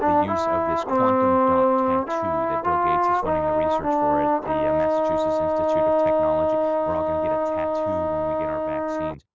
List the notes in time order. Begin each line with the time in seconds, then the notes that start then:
0.00 D4
0.26 E4
0.88 C4
2.07 E4
2.64 F4
3.25 D#4
3.82 D4
4.46 D#4